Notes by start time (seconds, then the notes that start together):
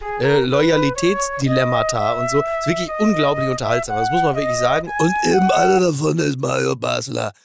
0.01 G#4
0.22 A#4
0.51 B4
0.95 C#5
1.45 D#5
1.93 E5
2.86 D#5
3.62 E5
3.86 F#5
4.34 D#5
4.86 G#5
5.31 F#5